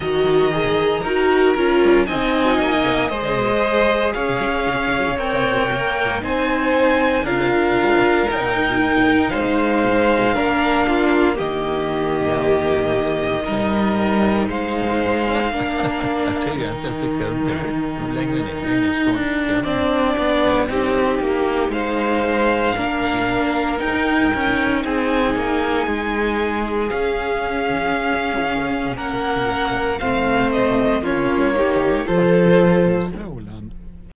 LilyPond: <<
  \new Staff \with { instrumentName = "violin" } { \time 4/4 \tempo 4 = 58 ais''2 gis''4 dis''4 | f''4 g''4 gis''4 f''4 | g''4 f''2 dis''4~ | dis''2 f''2 |
g''1~ | g''4 f''2 g''4 | gis''2 f''2 | fis''4 f''8 dis''8 cis''4 c''4 | }
  \new Staff \with { instrumentName = "violin" } { \time 4/4 dis''4 ais'4 dis''4 c''4 | cis''2 c''4 ais'4~ | ais'4 c''4 ais'8 f'8 g'4~ | g'4 ais'4 c''4 ais'4~ |
ais'2. d''4 | g'4 c''4 ais'2 | gis'1 | ais'4 c''4 f'8 g'8 a'4 | }
  \new Staff \with { instrumentName = "viola" } { \time 4/4 fis'8 gis'8 fis'8 f'8 dis'4 gis'4~ | gis'4 ais'4 dis'4 f'4 | dis'2 d'4 ais4~ | ais4 dis'2 d'4 |
dis'2. d'4 | dis'2 d'4 dis'4~ | dis'2 cis'2~ | cis'4 c'4 cis'8 dis'8 f'4 | }
  \new Staff \with { instrumentName = "cello" } { \time 4/4 dis4 dis'8 cis'8 c'8 ais8 gis4 | cis'4 c'8 ais8 c'4 d'4 | dis'4 gis4 ais4 dis4~ | dis4 g4 gis4 ais4 |
dis2 dis'8 d'8 c'8 b8 | c'8 ais8 gis4 ais4 dis'8 cis'8 | c'8 ais8 gis4 cis'2 | ais4 a4 ais4 f4 | }
>>